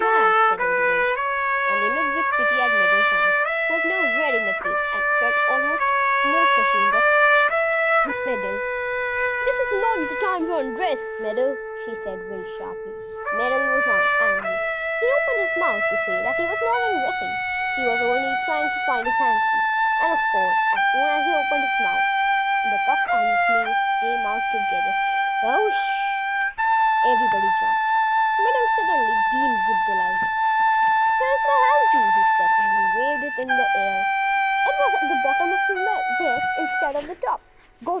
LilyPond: \new Staff \with { instrumentName = "trumpet" } { \time 4/4 \tempo 4 = 52 a'8 b'8 cis''4 d''4 e''4 | d''4 cis''4 d''8 e''8 b'4~ | b'4 a'2~ a'8 d''8~ | d''8 e''2 fis''4.~ |
fis''8 a''4. g''2 | f''8 g''2~ g''8 a''4~ | a''1~ | a''4 g''2 fis''4 | }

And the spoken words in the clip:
mad, said everyone. And they looked with pity at Meadow's aunt, who was now red in the face and felt almost most ashamed of Meadow. This is not the time to undress, Meadow, she said very sharply. Meadow was uh, angry. He opened his mouth to say that he was not undressing, he was only trying to find his hanky. And of course, as soon as he opened his mouth, the cough and the sneeze came out together. Oh, Whoosh! Everybody jumped. Meadow suddenly beamed with delight. Here's my hanky, he said, and he waved it in the air. It was at the bottom of my vest instead of the top. Go